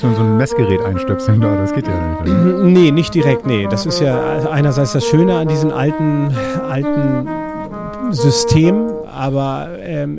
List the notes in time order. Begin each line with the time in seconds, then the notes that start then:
0.00 A3
0.48 A#3
0.92 C4
1.39 D4
1.81 D#4
2.26 C4
2.73 G#3
3.16 A#3
3.43 G#3
3.62 G3
3.85 F3
4.09 D#3
4.55 G#3
4.98 A#3
5.43 D#3
5.86 D#4
6.33 C4
6.81 D4
7.24 D#4
7.70 G#3
8.16 A#3
8.61 D#3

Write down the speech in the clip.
so, so ein Messgerät einstöpseln da, das geht ja nicht. Ne? Nee, nicht direkt, nee. Das ist ja einerseits das Schöne an diesem alten, alten System, aber ähm,